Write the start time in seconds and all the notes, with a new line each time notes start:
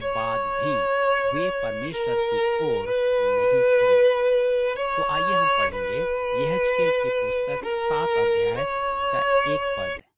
0.00 C#5
1.91 A#4
2.85 B4
4.76 C#5
5.71 B4
7.63 A#4
8.55 C#5